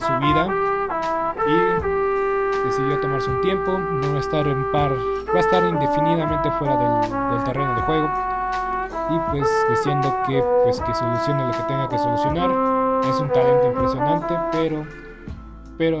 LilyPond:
\new Staff \with { instrumentName = "trombone" } { \time 4/4 \tempo 4 = 131 e'8 f'8 g'4 e'4 a'4 | g'1~ | g'2.~ g'8 a'8~ | a'8 d'4 e'4 d'4 cis'8~ |
cis'8 fis'2. e'8~ | e'8 a'4 fis'4 b4 e'8~ | e'2 d'4 c'4~ | c'4 b4 c'8 d'8 e'4 | }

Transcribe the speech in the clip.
su vida. Y decidió tomarse un tiempo, no estar en par, va a estar indefinidamente fuera del, terreno de juego y pues diciendo que pues que solucione lo que tenga que solucionar. Es un talento impresionante, pero pero